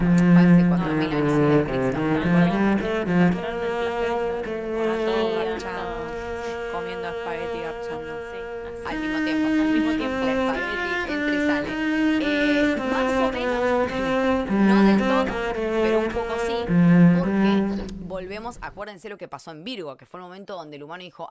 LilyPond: \new Staff \with { instrumentName = "cello" } { \time 4/4 \tempo 4 = 108 f4. dis8 d4 c8 dis8 | f8 g8 a8 f8 ais2 | a2 ais2~ | ais1 |
dis'2 c'4 f'4 | d'4 dis'4 d'4 c'4 | b4 c'4 g4 c'8 ais8 | a4 ais4 f4 g4 | }